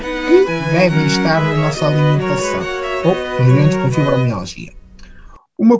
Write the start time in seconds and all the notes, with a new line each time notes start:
0.00 B3 D#4 B4 F#5
0.46 E3 E4 G#5
0.69 D#4
0.87 F#3 C#4 A#4 F#5
1.32 G#3 G#4 B4 E5
1.54 A#3 C#5
1.73 B3 F#4 D#5
1.97 B4
2.15 F#3 A#4 C#5
2.40 G#3 B4
2.60 A#3 C#5 F#5
2.82 E5
3.03 B3 D#5
3.23 B4
3.48 F#3 C#5
3.71 A#4
3.91 B3 B4 D#5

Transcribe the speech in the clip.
que devem estar na nossa alimentação ou nos dentes com fibromialgia. Uma